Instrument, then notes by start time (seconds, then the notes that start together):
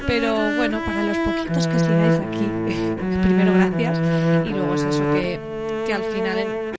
cello
0.00 C#4
0.36 D4
0.71 E4
1.48 E3
2.21 A2
3.00 F#3
3.71 E3
4.48 D3
5.23 A3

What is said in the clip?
Pero bueno, para los poquitos que sigáis aquí, primero gracias y luego es eso que que al final